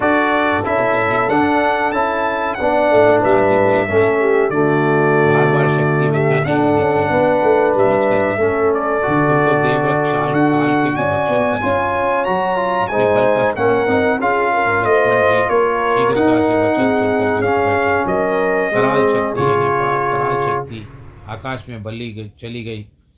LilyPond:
<<
  \new Staff \with { instrumentName = "trumpet" } { \time 4/4 \tempo 4 = 93 d''4 e''4 fis''4 a''4 | fis''4 e''2 d''4~ | d''4. e''8 fis''2 | e''4. d''2~ d''8 |
fis''4 gis''2 ais''4 | gis''4 fis''4 f''4 dis''4 | cis''4 fis''2 f''4 | dis''2 cis''2 | }
  \new Staff \with { instrumentName = "horn" } { \time 4/4 a'1 | d''4 b'4 a'8 g'8 fis'4~ | fis'4. g'8 a'4 b'4~ | b'4 a'2.~ |
a'4 d''4 cis''2 | c''4 ais'4 gis'8 ais'8 c''4 | ais'2 gis'2 | ais'4 gis'2. | }
  \new Staff \with { instrumentName = "trombone" } { \time 4/4 fis'4 e'4 d'4 e'4 | d'2 cis'4 a4~ | a2 d'2~ | d'4 cis'4 fis'2~ |
fis'2 f'4 fis'8 f'8 | dis'4 cis'8 dis'8 f'2~ | f'4 dis'2 cis'4~ | cis'4 c'4 f'2 | }
  \new Staff \with { instrumentName = "tuba" } { \time 4/4 d'4 cis'4 d'4 cis'4 | b8 a8 g4 a4 d4~ | d2 d'8 cis'8 b8 a8 | g4 a4 d2 |
d'4 cis'8 b8 cis'4 fis4 | gis4 ais8 c'8 cis'4 a4 | ais4 dis'4 c'4 cis'4 | fis4 gis4 cis2 | }
>>